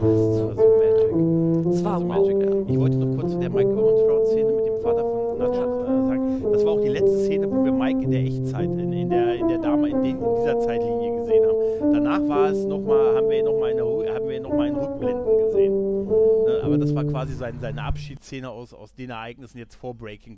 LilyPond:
\new Staff \with { instrumentName = "tuba" } { \time 4/4 \tempo 4 = 112 a,4 a4 e4 f4 | g4 c4 f8 g8 a4~ | a4 ais4 b4 c'4 | gis4 g4 c'4 c4 |
f4 f'8 e'8 d'8 c'8 ais4~ | ais4 a4 d'4 g4 | a2. d'8 cis'8 | b8 a8 g4 a4 d4 | }